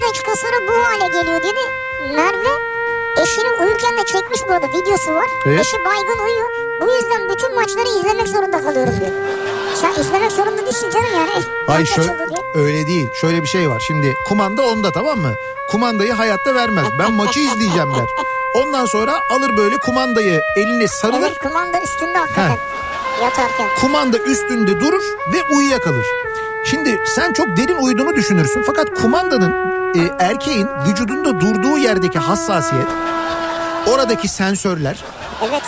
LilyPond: \new Staff \with { instrumentName = "trumpet" } { \time 4/4 \tempo 4 = 56 c''2 ais'2 | c''2 ais'4 g'4~ | g'2 ais'4. c''8~ | c''2~ c''8 cis''4.~ |
cis''8 c''4 cis''4 dis''4 cis''8~ | cis''4. c''4 gis'4 cis''8 | b'8 a'4. gis'4 fis'4 | cis'4 fis'4 e'2 | }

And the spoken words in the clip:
dakika sonra bu hale geliyor dedi. Merve eşini uyurken de çekmiş burada videosu var. Evet. Eşi baygın uyuyor. Bu yüzden bütün maçları izlemek zorunda kalıyorum diyor. Sen izlemek zorunda değilsin canım yani. Ay Maç şöyle, öyle değil. Şöyle bir şey var. Şimdi kumanda onda tamam mı? Kumandayı hayatta vermez. Ben maçı izleyeceğim der. Ondan sonra alır böyle kumandayı eline sarılır. Evet kumanda üstünde hakikaten yatarken. kumanda üstünde durur ve uyuyakalır. Şimdi sen çok derin uyuduğunu düşünürsün fakat kumandanın e, erkeğin vücudunda durduğu yerdeki hassasiyet oradaki sensörler Evet